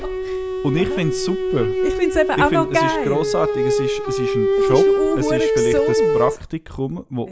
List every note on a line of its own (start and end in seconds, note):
0.00 2.88 F#4
2.89 4.04 G#4
4.04 5.19 G4
5.20 6.35 A4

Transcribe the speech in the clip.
Und ich finde es super. Ich finde es eben Ich auch noch finde, es geil. ist grossartig. Es ist, es ist ein Es Job. ist auch es ist vielleicht ein gesund. Praktikum, wo Ja.